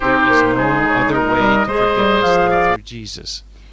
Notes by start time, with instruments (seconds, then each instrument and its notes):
0.00 bassoon C4, clarinet D#4, oboe G4, flute C5
0.28 bassoon A#3
0.57 bassoon G#3, oboe G#4
0.87 flute C#5
1.11 oboe A#4, flute D#5
1.38 bassoon G3
1.67 bassoon G#3, clarinet G#4, oboe C5
1.96 bassoon G3
2.21 bassoon F3, flute F5
2.50 oboe D5